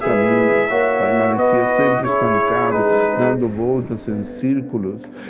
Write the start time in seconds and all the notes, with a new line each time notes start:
0.00 G#3 G#4 B4 E5
0.68 A#3 F#4 C#5
1.35 B3 B4 D#5
2.03 C#4 E4 G#4 C#5
2.71 G#3 D#4 B4